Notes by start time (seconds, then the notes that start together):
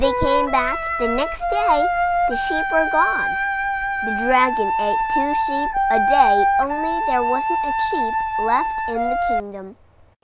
0.01 B4
0.46 E5
1.39 F5
2.30 G5
4.37 A5
5.73 G5
6.68 A5
8.94 F5